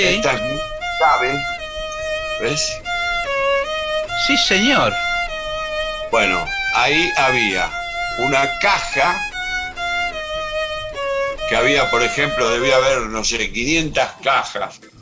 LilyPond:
\new Staff \with { instrumentName = "violin" } { \time 4/4 \tempo 4 = 148 dis''2 f''2 | dis''2. f''4 | cis''4 dis''4 f''4 fis''4 | f''4 dis''2 f''4 |
g''4 gis''4. fis''8 f''4~ | f''2 gis''4 fis''4 | f''4 dis''2 cis''4 | dis''4 f''4 dis''8. cis''16 c''4 | }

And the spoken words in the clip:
Esta es mi llave. ¿Ves? Sí, señor. Bueno, ahí había una caja que había, por ejemplo, debía haber, no sé, 500 cajas,